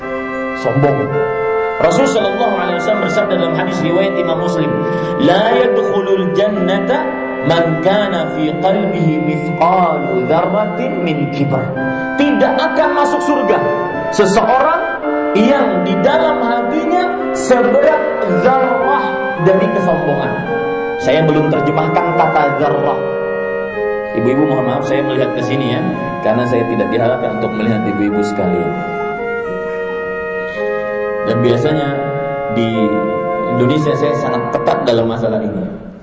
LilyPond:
<<
  \new Staff \with { instrumentName = "trumpet" } { \time 4/4 \tempo 4 = 55 e''4 f''4 g''8 f''8 e''4 | d''2 e''4. f''8~ | f''2~ f''8. g''4 a''16~ | a''4~ a''16 g''8 f''2 e''16~ |
e''8. f''8 g''8 gis''4 g''4 f''16~ | f''8. dis''2 gis''4~ gis''16~ | gis''8. fis''4 f''4~ f''16 dis''4~ | dis''4 f''2 cis''4 | }
  \new Staff \with { instrumentName = "horn" } { \time 4/4 c''2 d''4. c''8~ | c''4 b'4 c''2~ | c''1~ | c''16 d''8 e''4 d''2 c''16~ |
c''2~ c''8. ais'4 gis'16~ | gis'16 cis''4. c''2 cis''16~ | cis''1 | c''4 cis''4 c''4 ais'4 | }
  \new Staff \with { instrumentName = "trombone" } { \time 4/4 g'4 a'4 g'2 | a'4 g'2~ g'8. a'16~ | a'2~ a'8. e'4 f'16~ | f'8. e'4 a'4 g'4~ g'16~ |
g'8. c'4 f'8 dis'8 cis'8 dis'8 f'16~ | f'8. ais'4 gis'4. fis'8 f'16~ | f'8. fis'4 gis'4 ais'4~ ais'16 | gis'2 f'2 | }
  \new Staff \with { instrumentName = "tuba" } { \time 4/4 c'4 a4 b4 c'4 | f4 g4 c'4.~ c'16 f16~ | f2~ f8. c'4 f'16~ | f'8. cis'4 d'8 c'8 b4 c'16~ |
c'16 ais8 a8 g8 f4 ais8 c'8 cis'16~ | cis'16 ais8 g4 gis4 dis'4 cis'16~ | cis'16 c'8 ais4 gis4~ gis16 fis4 | gis4 cis4 a4 ais4 | }
>>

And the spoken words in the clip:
Sombong. Rasulullah Shallallahu alaihi wasallam bersabda dalam hadis riwayat Imam Muslim, "La yadkhulul jannata man kana fi qalbihi mithqalu dzarratin min kibr. Tidak akan masuk surga seseorang yang di dalam hatinya seberat zarrah dari kesombongan. Saya belum terjemahkan kata zarrah. Ibu-ibu mohon maaf saya melihat ke sini ya, karena saya tidak diharapkan untuk melihat ibu-ibu sekalian. Dan biasanya di Indonesia saya sangat ketat dalam masalah ini.